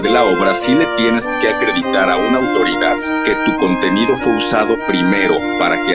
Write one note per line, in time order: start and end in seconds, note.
0.00 0.61 A3
0.00 1.19 F4
0.00 0.61 C5
0.00 0.61 F5
0.61 1.20 A#3
0.61 1.20 A#4
0.61 1.20 D5
1.20 1.80 B3
1.20 1.80 D4
1.20 1.80 D5
1.20 1.82 G5
1.80 2.41 C4
1.80 2.40 G4
1.80 2.70 C5
1.80 2.40 D#5
2.40 2.99 D4
2.40 3.00 F4
2.40 3.00 F5
2.71 3.57 A#4
2.99 3.58 D#4
2.99 4.19 D#4
2.99 3.58 G5
3.57 4.17 C4
3.57 4.17 C5
3.57 4.77 G#5
4.18 4.77 D4
4.18 4.76 F4
4.18 5.92 A#4
4.76 5.36 D#4
4.76 5.37 D#4
4.76 5.37 G5
5.37 5.92 D4
5.37 5.92 F4
5.37 5.92 F5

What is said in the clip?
de la obra, sí le tienes que acreditar a una autoridad que tu contenido fue usado primero para que